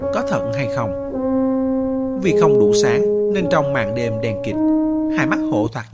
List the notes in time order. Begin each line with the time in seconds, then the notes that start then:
0.00 C#4
1.12 C4
2.25 G#3
3.40 C#4
4.51 D#4